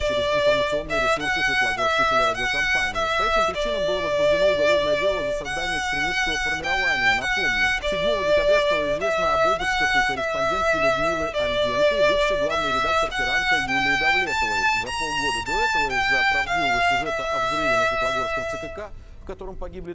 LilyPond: \new Staff \with { instrumentName = "violin" } { \time 4/4 \tempo 4 = 102 d''4. e''8 fis''4 e''4 | fis''4 e''4 d''2~ | d''4~ d''16 fis''2 g''8.~ | g''16 fis''4 d''2 e''8.~ |
e''16 fis''4 e''2 d''8.~ | d''4~ d''16 e''4 fis''4 g''8.~ | g''16 a''4 ais''4 a''8. g''4 | f''4 e''2. | }